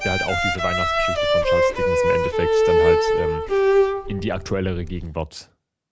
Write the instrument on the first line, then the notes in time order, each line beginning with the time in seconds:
violin
0.00 G5
0.28 F5
0.57 E5
1.16 D5
1.43 C5
1.75 B4
2.31 A4
3.47 G4